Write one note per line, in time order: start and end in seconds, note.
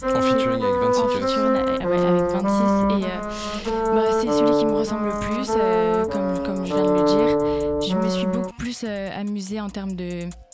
0.02 0.59 C4
0.59 1.20 B3
1.20 1.81 C4
1.82 2.42 F3
2.42 3.00 G3
3.00 3.60 G#3
3.64 4.25 A3
4.25 4.85 D3
4.86 5.46 G#3
5.46 6.06 A3
6.06 6.67 C#3
6.68 7.88 D3
7.88 8.48 F#3